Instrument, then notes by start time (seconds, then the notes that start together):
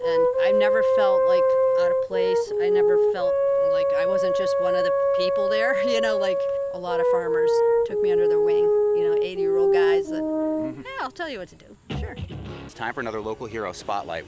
horn
0.00 B4
0.33 C5
2.11 A#4
2.46 G#4
3.15 C#5
6.87 B4
7.22 A#4
7.88 G#4
9.34 G4
10.04 D#4